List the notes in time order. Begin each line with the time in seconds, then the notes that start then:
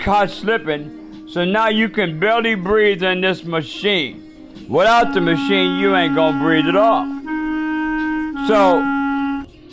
0.00 D#4
4.99 C#4
7.24 D#4
8.32 C#4